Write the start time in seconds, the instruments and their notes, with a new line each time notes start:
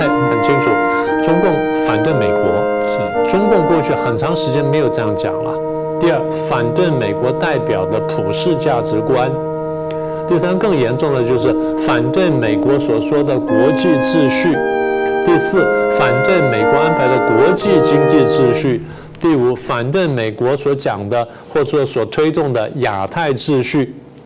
0.00 tuba D4, trombone F4, horn A#4, trumpet F5
1.05 trombone D#4, tuba D#4, trumpet G5
2.08 tuba G#3, horn C5, trumpet F5
3.12 tuba A#3, trombone D4, horn A#4
4.14 tuba D#3, trombone D#4, trumpet G5
11.39 tuba D#4
12.44 tuba D4
13.44 tuba C4, horn C5, trumpet G#5
14.50 tuba A#3, horn G4, trumpet G5
15.55 tuba G#3, horn C5, trumpet F5
16.54 tuba A#3, trombone D4, horn A#4
17.11 horn G#4
17.59 trombone A#3, horn G4, trumpet D#5
17.66 tuba D#3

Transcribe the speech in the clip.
很清楚，中共反对美国。是。中共过去很长时间没有这样讲了。第二，反对美国代表的普世价值观。第三，更严重的就是反对美国所说的国际秩序。第四，反对美国安排的国际经济秩序。第五，反对美国所讲的或者说所推动的亚太秩序。